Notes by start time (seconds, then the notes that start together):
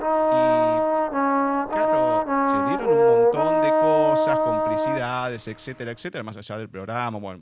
0.00 D#4
1.11 C#4
1.71 D#4
2.26 C#4
2.82 A#3
3.35 D#4